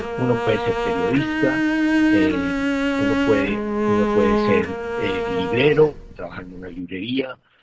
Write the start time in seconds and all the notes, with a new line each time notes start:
0.00 A#3
1.16 D#4
2.30 C#4
3.48 G#3
4.65 A#3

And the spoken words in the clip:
uno puede ser periodista, eh, uno, puede, uno puede ser eh, librero, trabajar en una librería,